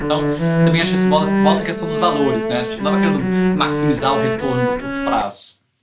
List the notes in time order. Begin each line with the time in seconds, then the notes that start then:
0.00 D3
0.38 E3
0.82 F#3
1.19 G3
1.59 A3
2.78 G3
3.21 F#3
3.57 D3
3.99 A3
4.39 B3
4.80 C#4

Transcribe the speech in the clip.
Então, também acho que volta, volta a questão dos valores, né? A gente não estava querendo maximizar o retorno no curto prazo.